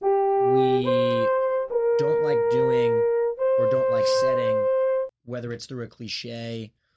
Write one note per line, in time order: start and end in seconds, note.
0.01 0.84 G4
0.84 1.68 C5
1.70 3.38 A#4
3.38 5.07 C5